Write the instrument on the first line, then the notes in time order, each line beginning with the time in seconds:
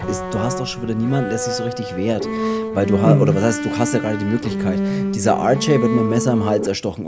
double bass
0.00 F#3
1.08 B3
2.22 A3
2.76 G3
3.33 D4
4.46 G3
5.56 A3